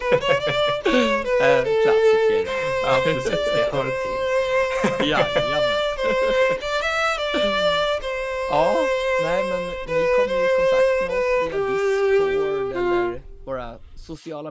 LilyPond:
\new Staff \with { instrumentName = "violin" } { \time 4/4 \tempo 4 = 146 b'8 cis''8 d''4 cis''4 b'4 | a'2 c''2 | d''4 c''2.~ | c''8 d''2 c''4. |
d''8 e''4 d''2 c''8~ | c''1 | b'4 c''2 b'4 | g'2. f'4 | }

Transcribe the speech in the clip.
Eh, Klassiker. ja, precis, det hör till. Jajamän. ja, nej men ni kommer ju i kontakt med oss via Discord eller våra sociala